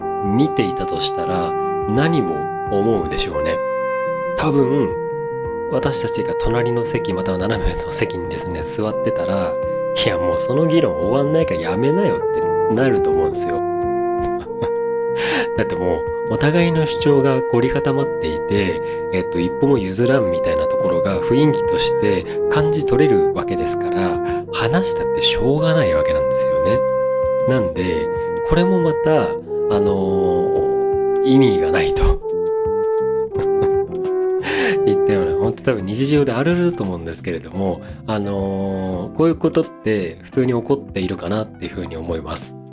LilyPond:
\new Staff \with { instrumentName = "horn" } { \time 4/4 \tempo 4 = 54 g'2. c''4 | ais'1 | c''2~ c''8 ais'8 a'8 g'8 | f'4 ais'2.~ |
ais'2 c''4 ais'4 | gis'8 g'8 f'4 ais'4 c''4~ | c''4 ais'4. gis'8 g'4~ | g'4 a'4 g'8 fis'8 g'4 | }